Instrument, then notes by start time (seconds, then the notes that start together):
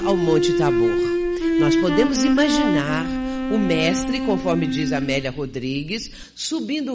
viola
0.00 F4
1.40 E4
1.87 D4
2.13 C4
2.36 D4
2.85 C4